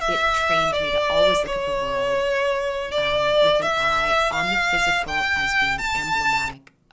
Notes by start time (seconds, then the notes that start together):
0.00 E5
0.72 D5
1.46 C#5
2.91 D5
3.62 E5
4.31 F5
5.07 G5
5.78 A5